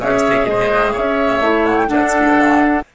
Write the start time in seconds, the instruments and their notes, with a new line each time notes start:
0.00 bassoon C#4, clarinet G#4, oboe C#5, flute E5
0.45 bassoon G#3, oboe C5, flute D#5
0.92 bassoon C#4, oboe C#5, flute E5
1.40 bassoon A3, clarinet E4
1.66 flute F#5
1.77 flute G5
1.87 clarinet D4, bassoon D4, oboe A4, flute F#5